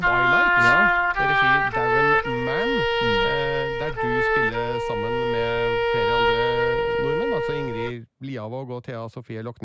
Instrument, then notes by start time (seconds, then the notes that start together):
oboe
0.01 F4
1.14 G4
1.72 A4
2.23 A#4
3.96 A4
4.52 A#4